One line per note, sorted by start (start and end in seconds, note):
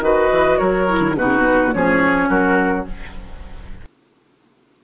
0.00 0.28 D#3
0.00 0.87 F#4
0.00 0.59 B4
0.00 0.57 D#5
0.31 0.59 E3
0.57 1.15 F#3
0.57 1.15 A#4
0.57 1.14 C#5
0.87 1.15 E4
1.15 1.71 B2
1.15 1.73 D#4
1.15 1.74 F#4
1.15 1.73 B4
1.73 2.29 F3
1.73 2.86 C#4
1.73 2.29 G#4
1.73 2.29 C#5
2.29 2.86 F#3
2.29 2.85 F#4
2.29 2.85 A#4